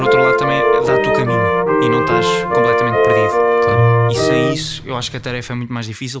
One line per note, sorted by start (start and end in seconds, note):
0.00 0.44 A3
0.00 0.83 F4
0.00 0.42 C5
0.00 0.41 F5
0.41 0.62 A#3
0.41 1.06 A#4
0.41 0.82 D5
0.62 0.82 A3
0.85 1.27 G3
0.85 1.26 D#4
0.85 1.25 D#5
1.07 1.26 A4
1.25 1.65 F3
1.25 1.66 F4
1.25 2.07 A#4
1.25 1.66 D5
1.65 2.07 D#3
1.65 2.07 G4
1.65 2.49 C5
2.07 2.49 F3
2.07 4.14 F4
2.07 2.48 A4
2.49 2.92 A#3
2.49 2.90 A#4
2.49 2.91 D5
2.91 3.31 A3
2.91 3.33 C5
2.91 3.31 D#5
3.31 3.72 A#3
3.31 4.59 A#4
3.31 4.14 D5
3.72 4.14 A#2
4.14 4.58 D#3
4.14 4.55 G4
4.14 4.58 D#5